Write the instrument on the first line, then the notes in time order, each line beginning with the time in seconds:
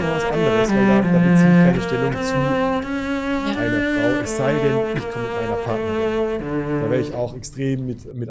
cello
0.00 A#3
0.33 A3
0.68 G3
1.03 F3
1.76 A#3
2.13 C4
2.82 C#4
3.54 D4
4.24 A3
4.98 A#3
5.69 A3
6.39 D3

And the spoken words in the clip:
noch was anderes, weil da, da beziehe ich keine Stellung zu Ja. einer Frau, es sei denn, ich komme mit meiner Partnerin. da wäre ich auch extrem mit, mit